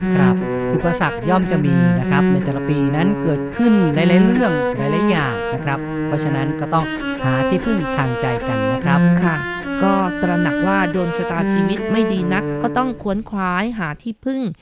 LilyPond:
\new Staff \with { instrumentName = "cello" } { \time 4/4 \tempo 4 = 148 fis4 b,4 b8 ais8 gis8 fis8 | f4 fis4 cis2~ | cis8. ais4 fis4 b4 gis16~ | gis8. ais4 dis2~ dis16~ |
dis8. dis'8 cis'8 c'4 cis'8 c'8 ais16~ | ais8. c'4 f4 f'4 cis'16~ | cis'8. d'2~ d'16 ais4 | g4 a4 d2 | }